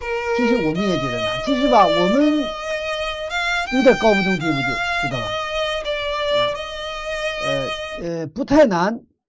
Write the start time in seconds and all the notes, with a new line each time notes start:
0.01 A#4
0.75 D#5
1.46 D5
2.20 D#5
3.30 F5
3.66 G5
4.39 F5
5.10 D#5
5.84 D5
6.55 D#5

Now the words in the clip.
其实我们也觉得难。其实吧，我们有点高不中低不就，知道吧？啊，呃呃，不太难。